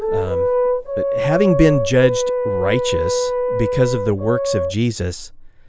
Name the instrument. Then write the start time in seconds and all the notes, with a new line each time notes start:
horn
0.00 A4
0.26 B4
0.85 C#5
1.94 B4
4.17 C#5